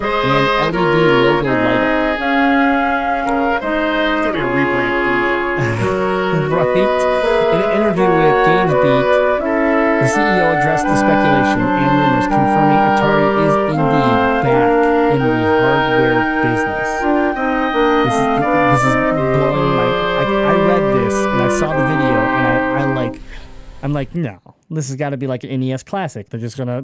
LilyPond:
<<
  \new Staff \with { instrumentName = "flute" } { \time 4/4 \tempo 4 = 83 dis''4 cis''4 dis''4 f''4~ | f''4 dis''4 cis''2~ | cis''4 dis''4 e''4 fis''4 | d''4 e''4 fis''4 g''4 |
a''4 g''4 d''4 f''4~ | f''4 g''2.~ | g''4 f''4 dis''4 d''4~ | d''2 c''2 | }
  \new Staff \with { instrumentName = "oboe" } { \time 4/4 c''4 ais'4 gis'2~ | gis'8 ais'8 c''4 gis'2 | ais'4 b'2 cis''4 | b'4 a'2 b'4 |
c''4 ais'2 c''4 | ais'1 | dis''4. d''4 c''4.~ | c''4 b'4 g'2 | }
  \new Staff \with { instrumentName = "clarinet" } { \time 4/4 gis'4 f'4 dis'4 cis'4~ | cis'4 dis'4 f'2 | fis'2 gis'4 fis'4~ | fis'4 e'4 d'2~ |
d'2 g'4 c'4 | d'4 dis'2~ dis'8 f'8 | dis'8 d'8 c'8 d'8 dis'8 g'8 gis'4 | g'4. f'8 dis'2 | }
  \new Staff \with { instrumentName = "bassoon" } { \time 4/4 gis4 ais4 c'4 cis'4~ | cis'8 cis8 gis4 cis2 | fis4 b4 ais8 gis8 ais4 | b4 cis'4 d'4 g4 |
fis4 g2 a4 | ais4 dis2 dis'8 d'8 | c'8 ais8 a8 b8 c'4 f4 | g2 c2 | }
>>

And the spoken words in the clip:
and LED logo light up. It's gonna be a rebrand. Ooh yeah. right? In an interview with GamesBeat, the CEO addressed the speculation and rumors confirming Atari is indeed back in the hardware business. This is this is blowing my I, I read this and I saw the video and I, I like I'm like no this has got to be like an NES classic they're just gonna